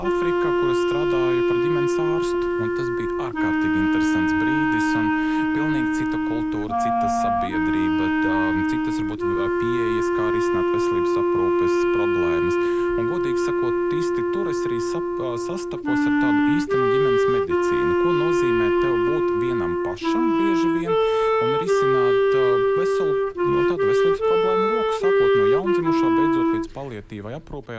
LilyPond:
\new Staff \with { instrumentName = "clarinet" } { \time 4/4 \tempo 4 = 72 f'1 | dis'1 | ais4 dis'2 f'4~ | f'1~ |
f'2. d'4 | g'4 f'2. | e'4 a'4 g'2 | f'8 g'8 a'4 g'8. f'16 e'4 | }